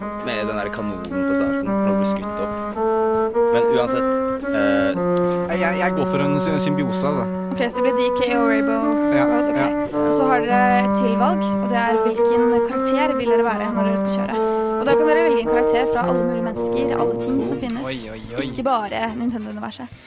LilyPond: \new Staff \with { instrumentName = "bassoon" } { \time 4/4 \tempo 4 = 109 gis2 cis'4 g4 | gis4 a4 ais4 c'4 | cis'4 f4 fis2~ | fis2 b4 cis'4 |
d'2 d4 g4~ | g4. a8 ais4 c'4 | ais8 gis8 g4 a4 ais4 | dis4 f4 ais,2 | }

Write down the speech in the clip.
Med den der kanonen på starten når du blir skutt opp. Men uansett eh, Jeg, jeg, går for en sy- symbiose. Altså. Ok, Så det blir DK og Rainbow Ja, Road. Okay. ja. Og så har dere et tilvalg, og det er hvilken karakter vil dere være når dere skal kjøre. Og da kan dere velge en karakter fra alle mulige mennesker, alle ting som finnes. Oi, oi, oi. Ikke bare Nintendo-universet.